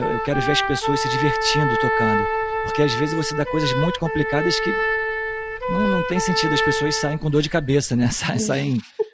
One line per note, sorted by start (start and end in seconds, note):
0.00 0.27 A4
0.31 0.81 G4
0.81 3.45 A4
3.45 3.98 B4
4.04 5.60 A4
5.60 6.14 B4
6.14 7.20 A4